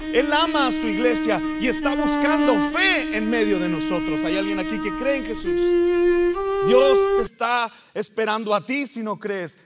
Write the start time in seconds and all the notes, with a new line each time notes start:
0.00 D#4
1.82 D4
2.71 D#4
5.44 F4
6.34 G4